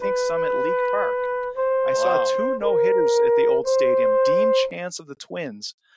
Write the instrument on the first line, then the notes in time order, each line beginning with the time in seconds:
horn
0.00 B4
1.55 C5
2.62 A#4
3.64 C5